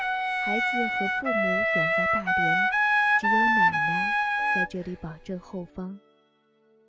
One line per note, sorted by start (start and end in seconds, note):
0.00 1.23 F#5
1.24 2.23 E5
2.25 2.71 F#5
2.71 3.20 G#5
3.22 3.71 A5
3.71 4.70 G#5